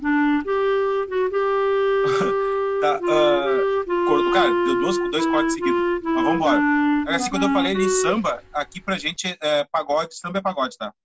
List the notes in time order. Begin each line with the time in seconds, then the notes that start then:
0.00 D4
0.44 G4
1.08 F#4
1.30 G4
2.99 F4
3.42 G4
3.86 F4
5.14 E4
5.58 F4
6.01 E4
6.42 D4
7.07 C#4
7.18 B3
7.31 C#4
7.70 F#4